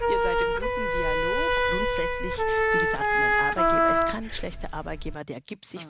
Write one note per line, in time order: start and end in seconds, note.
0.00 0.59 A#4
0.61 2.37 B4
2.37 2.97 A4
2.99 3.55 G#4
3.55 4.15 E4